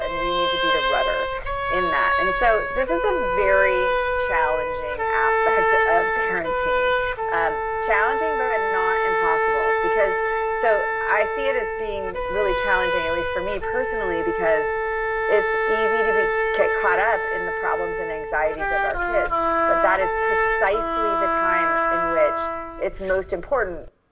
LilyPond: \new Staff \with { instrumentName = "oboe" } { \time 4/4 \tempo 4 = 84 c''2 cis''2 | b'2. a'4~ | a'4 b'4 a'2~ | a'1~ |
a'4 b'2 a'4~ | a'1~ | a'2 g'8 f'8 e'4 | a'4 e'2. | }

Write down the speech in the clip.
and we need to be the rudder in that. And so, this is a very challenging aspect of parenting. Um, challenging, but not impossible. Because, so I see it as being really challenging, at least for me personally, because it's easy to be get caught up in the problems and anxieties of our kids. But that is precisely the time in which it's most important